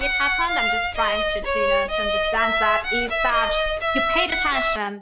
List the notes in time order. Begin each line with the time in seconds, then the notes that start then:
0.00 F#5
0.46 F5
0.94 D#5
1.44 C#5
1.88 D#5
2.37 E5
2.83 F#5
3.10 E5
3.32 D#5
3.81 E5
4.28 F#5
4.53 E5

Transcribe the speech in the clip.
it happened i'm just trying to, to you know to understand that is that you paid attention